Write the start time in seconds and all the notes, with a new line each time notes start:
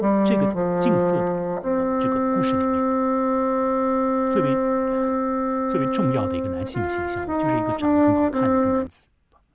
0.00 G3
0.54 F3
1.62 C4
6.73 F4
7.27 D#4
7.79 D4
8.32 C4